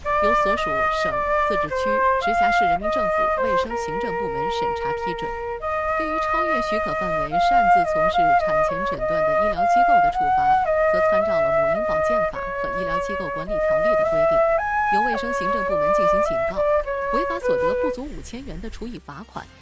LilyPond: \new Staff \with { instrumentName = "flute" } { \time 4/4 \tempo 4 = 107 d''4 dis''4 d''4 c''4 | f''4 dis''4 c''8 ais'4.~ | ais'2 dis''2~ | dis''4 f''4 dis''8 f''8 dis''8 cis''8 |
dis''4 f''4 fis''4 dis''4 | e''4 dis''4 cis''2 | dis''4 e''4 gis''4 cis''4 | d''4 e''8 d''8 cis''4 b'4 | }